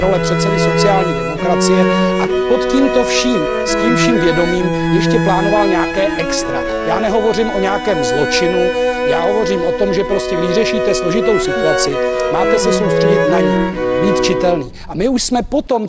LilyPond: <<
  \new Staff \with { instrumentName = "violin" } { \time 4/4 \tempo 4 = 131 e''2. cis''4~ | cis''4 dis''2. | e''4 fis''4 gis''2~ | gis''2~ gis''8 fis''4.~ |
fis''1~ | fis''2 dis''2~ | dis''8 e''8 fis''4 dis''4 e''8 dis''8 | cis''2 b'2 | }
  \new Staff \with { instrumentName = "violin" } { \time 4/4 b'2. ais'4~ | ais'4 b'2.~ | b'1~ | b'4. cis''2 b'8~ |
b'1~ | b'1~ | b'4 cis''4 b'2~ | b'4 ais'4 fis'2 | }
  \new Staff \with { instrumentName = "viola" } { \time 4/4 gis'2. fis'4~ | fis'1 | e'4. dis'8 e'2~ | e'2.~ e'8 dis'8~ |
dis'1~ | dis'2 fis'2~ | fis'2. e'8 fis'8 | gis'4 fis'8 e'8 dis'2 | }
  \new Staff \with { instrumentName = "cello" } { \time 4/4 e2. fis4~ | fis4 b2~ b8 a8 | gis8 e8 b4 e2 | e'4 dis'8 cis'8 b8 a4 b8~ |
b1~ | b1~ | b4 ais4 b8 ais8 gis8 fis8 | e4 fis4 b,2 | }
>>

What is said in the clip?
role předsedy sociální demokracie a pod tímto vším, s tím vším vědomím ještě plánoval nějaké extra. Já nehovořím o nějakém zločinu, já hovořím o tom, že prostě když řešíte složitou situaci, máte se soustředit na ní být čitelný. A my už jsme potom,